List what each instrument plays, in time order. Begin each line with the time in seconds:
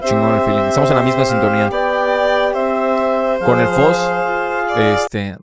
0.00 bassoon C4, saxophone G4, violin C5, clarinet E5
1.27 clarinet F5
1.70 bassoon B3, violin D5, clarinet G5
2.53 bassoon C4, violin C5, clarinet E5
3.39 bassoon F3, saxophone G#4, clarinet F5
4.23 bassoon F4
4.68 violin D5